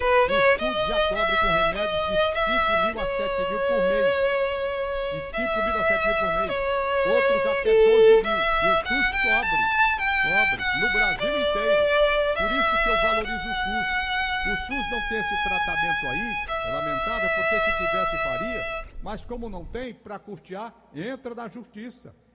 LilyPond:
\new Staff \with { instrumentName = "violin" } { \time 4/4 \tempo 4 = 102 b'8 cis''8 dis''4 e''4 dis''4 | e''4 cis''2.~ | cis''4 e''2 cis''4~ | cis''4 a'4 e''4 fis''8 g''8 |
a''4 g''4 fis''4 d''4~ | d''4 e''4. fis''4.~ | fis''4 gis''2. | e''1 | }